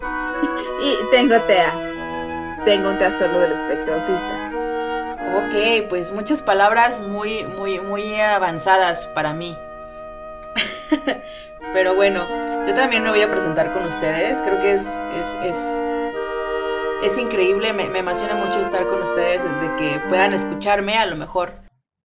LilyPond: <<
  \new Staff \with { instrumentName = "flute" } { \time 4/4 \tempo 4 = 93 b'8 cis''8 dis''4 e''4 gis''4 | fis''2 f''8 fis''16 gis''16 fis''4 | f''8 dis''2.~ dis''8~ | dis''1~ |
dis''2 fis''4 f''4 | dis''4 f''8 fis''16 gis''16 fis''4 f''4~ | f''4 dis''2. | f''4 d''4 c''4 ais'4 | }
  \new Staff \with { instrumentName = "oboe" } { \time 4/4 fis'4 b'2. | ais'2 b'4 ais'4 | gis'4 fis'2.~ | fis'1~ |
fis'2 ais'4. gis'8 | fis'4 b'4 ais'4 b'4 | ais'1 | c''4 ais'4 g'2 | }
  \new Staff \with { instrumentName = "clarinet" } { \time 4/4 dis'8 e'8 fis'4 e'2 | dis'1 | d'4 ais2.~ | ais1~ |
ais2 dis'4 d'4 | dis'1 | d'4 g'2. | f'2 dis'4 d'4 | }
  \new Staff \with { instrumentName = "bassoon" } { \time 4/4 b2 e4 e,4 | dis'4 dis4 gis4 ais4 | ais,4 dis2.~ | dis1~ |
dis2. ais4 | b8 ais8 gis4 dis4 gis4 | ais4 dis2. | a4 ais4 c'4 g4 | }
>>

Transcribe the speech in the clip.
y tengo TEA, tengo un trastorno del espectro autista. Ok, pues muchas palabras muy, muy, muy avanzadas para mí. Pero bueno, yo también me voy a presentar con ustedes. Creo que es, es, es, es increíble, me, me, emociona mucho estar con ustedes, desde que puedan escucharme a lo mejor